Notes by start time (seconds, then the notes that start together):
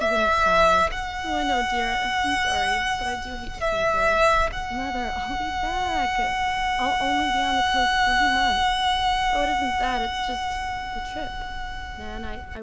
0.00 E5
0.91 F#5
3.60 E5
4.51 F#5